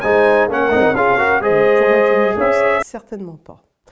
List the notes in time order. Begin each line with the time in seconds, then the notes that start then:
0.00 G#3 D#4 C5 G#5
0.47 A#3 C#4 A#4 F#5
0.71 C4 D#4
0.93 C#4 F4 G#4 F5
1.17 F#4 A#4
1.40 G#3 G#4 C5 D#5
2.36 C#4 C#5 E5